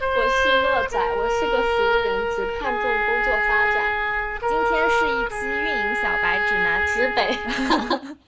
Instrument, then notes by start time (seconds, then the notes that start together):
oboe
0.00 C5
0.91 A#4
2.63 G#4
4.41 A#4
5.29 G#4